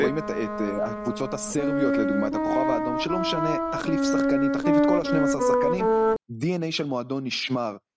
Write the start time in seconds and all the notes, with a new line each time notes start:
0.00 G#3
1.55 C#4
2.30 D#4
3.07 E4
3.83 C#4
4.63 D4
5.03 C#4
5.37 B3
5.78 A3